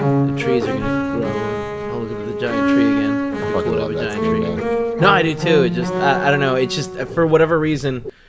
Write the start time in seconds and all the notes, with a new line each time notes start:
0.00 C#3
0.41 A#3
0.65 C4
0.80 C#4
1.23 G#3
2.50 C#4
3.32 G#3
4.16 A3
4.60 A#3
4.99 D#3
5.41 F3
5.82 F#3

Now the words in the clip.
the trees are gonna grow and oh look at the giant tree again. I That'd be fucking cool to have love a that giant scene, tree. man. No, I do too. It just I, I don't know. It just for whatever reason,